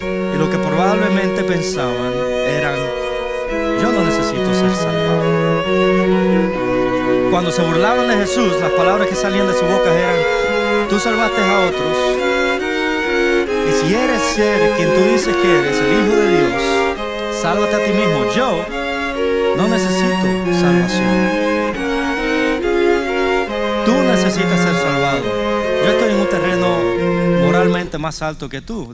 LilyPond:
<<
  \new Staff \with { instrumentName = "violin" } { \time 4/4 \tempo 4 = 69 cis''2 dis''2 | e''4 dis''4 cis''4 b'4~ | b'8 dis''4 cis''4 dis''4 f''8~ | f''8 fis''8 f''8 dis''8 f''8 fis''4 gis''8~ |
gis''4. fis''4 f''4 dis''8~ | dis''4. f''8 ais'8 ais''4 gis''8~ | gis''4 fis''4 f''4 dis''4 | f''4 dis''4 cis''4 c''4 | }
  \new Staff \with { instrumentName = "violin" } { \time 4/4 ais'2 b'2~ | b'2~ b'8 ais'4 fis'8~ | fis'8 b'4 cis''4 b'4.~ | b'8 cis''4 b'4 ais'4 gis'8 |
cis''8 c''4 cis''8 gis'4 ais'8 c''8~ | c''4. cis''2~ cis''8 | c''4 ais'4 gis'8 ais'8 c''4 | cis''4 c''4. ais'4 a'8 | }
  \new Staff \with { instrumentName = "viola" } { \time 4/4 fis'1 | e'4 fis'8 gis'4 fis'8. e'16 dis'8~ | dis'8 fis'2. gis'8~ | gis'8 fis'2~ fis'8 f'8 dis'8~ |
dis'8 gis'8 fis'8 f'8 dis'8 f'8 g'8 gis'8~ | gis'2 fis'4. f'8 | dis'4 cis'8 dis'8 f'8 fis'8 gis'4~ | gis'4. fis'8 f'2 | }
  \new Staff \with { instrumentName = "cello" } { \time 4/4 fis2 b4 ais4 | gis4 fis8 e4 fis4 b,8~ | b,8 b4 ais4 b4 ais8 | gis8 ais4 b8 cis'8 dis'8 cis'8 c'8 |
ais8 gis4 ais8 c'8 cis'4 gis8~ | gis4. cis'4 fis4 f8 | fis8 gis8 ais8 c'8 cis'4 gis8 fis8 | f8 cis8 gis8 a8 ais8 ais,8 f4 | }
>>